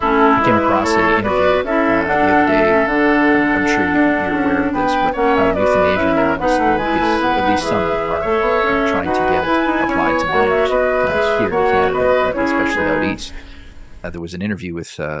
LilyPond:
<<
  \new Staff \with { instrumentName = "flute" } { \time 4/4 \tempo 4 = 146 a'4 b'4 cis''4 d''4 | e''4 fis''4 e''4 fis''4~ | fis''2.~ fis''8 g''8~ | g''8 fis''8 e''8 d''4 e''4 fis''8~ |
fis''8 gis''4 fis''4 e''4.~ | e''2 fis''4 gis''4~ | gis''4 fis''8 e''8 dis''4 e''4 | fis''4 dis''4 cis''4 b'4 | }
  \new Staff \with { instrumentName = "oboe" } { \time 4/4 e'2 a'4 b'4 | a'1~ | a'2.~ a'8 b'8~ | b'8 cis''4 b'4. ais'8 b'8~ |
b'1 | cis''2 b'2 | cis''2 b'2 | cis''4 b'4 gis'2 | }
  \new Staff \with { instrumentName = "clarinet" } { \time 4/4 cis'4 e'2 fis'4 | e'4 d'4. cis'8 d'4~ | d'1~ | d'8 cis'4 fis'4 e'4 dis'8~ |
dis'8 e'4. dis'8 gis'4. | a'2 fis'4 e'4~ | e'4 fis'2 gis'4 | fis'2 e'4 dis'4 | }
  \new Staff \with { instrumentName = "bassoon" } { \time 4/4 a4 gis4 a4 b4 | cis'4 d'4 a4 d4~ | d4. d'4 cis'4 b8~ | b8 ais4 b4 cis'4 b8 |
a8 gis8 a8 b4 e4. | a8 b8 cis'4 dis'4 e'8 dis'8 | cis'8 b8 ais4 b4 gis4 | ais4 b4 cis'4 gis4 | }
>>